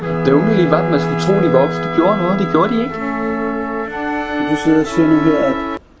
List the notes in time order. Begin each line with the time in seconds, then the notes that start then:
0.00 E3 B3 G#4 E5
2.91 A3 C#4 A4
3.86 D4 F#5
4.85 C#4 E4 E5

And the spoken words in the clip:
Det underlige var, at man skulle tro, de voksne gjorde noget. Det gjorde de ikke. Så du sidder og siger nu her, at,